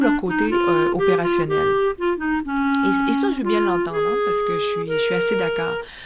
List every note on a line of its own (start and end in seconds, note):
0.00 0.20 D4
0.27 0.49 D#4
0.49 0.96 F4
0.96 1.21 G4
1.21 1.45 F4
1.46 1.95 G4
1.98 2.17 F4
2.17 2.41 D#4
2.44 3.41 C#4
3.41 3.89 F4
3.89 4.86 G#4
4.86 5.84 A#4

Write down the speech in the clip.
leur côté euh, opérationnel. Et, ça, je veux bien l'entendre, hein, parce que je suis, assez d'accord.